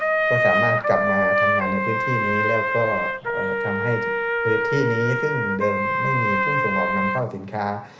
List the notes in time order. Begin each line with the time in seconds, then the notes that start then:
0.00 D#5
0.83 D5
1.60 C5
3.25 A#4
5.60 C5